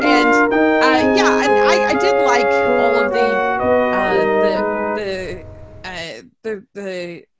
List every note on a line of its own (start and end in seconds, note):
0.00 0.48 D4
0.00 0.50 F4
0.00 0.98 A#4
0.00 0.48 F5
0.50 0.98 D#4
0.50 1.44 D#4
0.50 0.97 G5
0.97 1.48 C4
0.97 1.44 G#4
0.97 1.92 G#5
1.44 1.92 G#3
1.44 3.10 G#4
1.44 1.92 C5
1.92 2.63 C#4
1.92 3.57 C#5
1.92 3.12 F5
2.66 3.13 B3
3.10 3.61 A#3
3.10 4.05 F#4
3.10 3.59 F#5
3.57 4.09 B3
3.57 4.05 B4
3.57 4.54 D#5
4.06 4.55 G3
4.06 5.01 D#4
4.06 4.55 A#4
4.55 5.03 G#3
4.55 5.03 G#4
4.55 5.02 B4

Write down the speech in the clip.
And uh, yeah, and I, I did like all of the uh, the the uh, the the